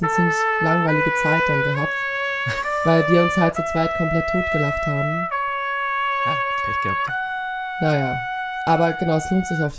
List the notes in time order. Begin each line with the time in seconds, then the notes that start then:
0.02 A4
0.87 B4
1.74 C#5
2.63 D5
3.55 E5
5.30 C#5
7.07 F#5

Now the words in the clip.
eine ziemlich langweilige Zeit dann gehabt, weil wir uns halt zu zweit komplett totgelacht haben. Ja, Pech gehabt. Naja, aber genau, es lohnt sich auf